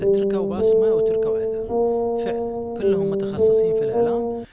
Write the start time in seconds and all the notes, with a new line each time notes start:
0.00 G3
0.57 A3
1.68 A#3
2.79 G3
3.36 A3
3.92 A#3